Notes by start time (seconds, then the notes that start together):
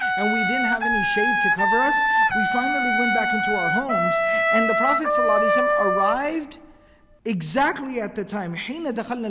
0.00 F#5
0.79 G#5
1.58 A5
2.30 F#5
3.88 E5
5.04 D5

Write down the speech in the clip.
and we didn't have any shade to cover us, we finally went back into our homes, and the Prophet ﷺ arrived Exactly at the time,